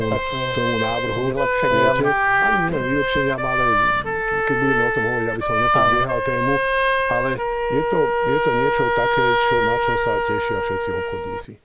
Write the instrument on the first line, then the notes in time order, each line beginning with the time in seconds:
oboe
0.00 C5
1.36 B4
2.03 G4
2.71 C5
3.37 D5
4.04 A4
5.40 D5
6.07 C5
7.37 A#4